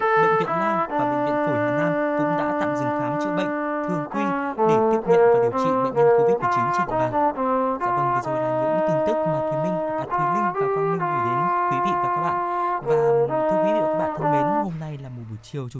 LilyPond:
\new Staff \with { instrumentName = "trombone" } { \time 4/4 \tempo 4 = 131 a'4 e'4 d'2~ | d'1~ | d'4 cis'4 a4 ais4 | c'4 ais4 f'4 dis'8 d'8 |
c'4 f'4 dis'2~ | dis'2 f'4 g'4 | f'1 | ais4 dis'2 d'4 | }